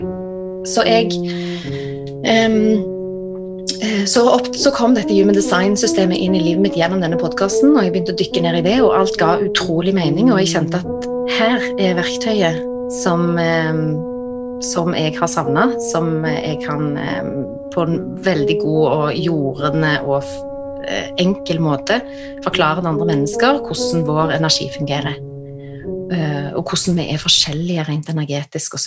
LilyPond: \new Staff \with { instrumentName = "tuba" } { \time 4/4 \tempo 4 = 72 fis4 f4 cis4 fis4~ | fis4 b8 cis'8 dis'8 b8 e'8 dis'8 | cis'8 b8 a4 b8 a8 gis8 fis8 | e4 b2.~ |
b2~ b8 ais4 b8~ | b8 cis'4 fis8 gis8 ais8 fis8 cis'8~ | cis'2. fis8 gis8 | ais8 b8 cis'4 cis4 fis4 | }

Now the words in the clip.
så jeg um, så, opp, så, kom dette Human Design-systemet inn i livet mitt gjennom denne podkasten, og jeg begynte å dykke ned i det, og alt ga utrolig mening, og jeg kjente at her er verktøyet som, um, som jeg har savna, som jeg kan eh, på en veldig god og jordende og eh, enkel måte forklare til andre mennesker hvordan vår energi fungerer. Eh, og hvordan vi er forskjellige rent energetisk osv.